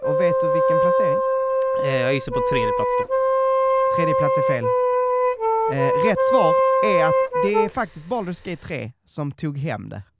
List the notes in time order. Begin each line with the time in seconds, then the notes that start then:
0.00 C5
2.29 B4
3.08 C5
4.59 B4
5.36 A4
5.74 B4
6.14 C5
7.30 B4
7.50 A4